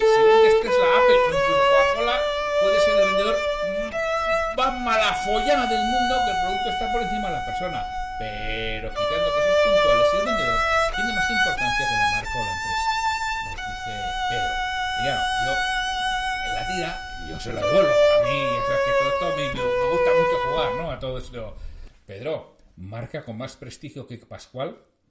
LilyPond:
\new Staff \with { instrumentName = "violin" } { \time 4/4 \tempo 4 = 92 a'4 b'4 cis''4 d''4~ | d''2 e''4 fis''4~ | fis''1~ | fis''4.~ fis''16 d''2 e''16~ |
e''8. fis''4 gis''4 a''4~ a''16~ | a''8. fis''2.~ fis''16~ | fis''2. d''4 | cis''2 b'2 | }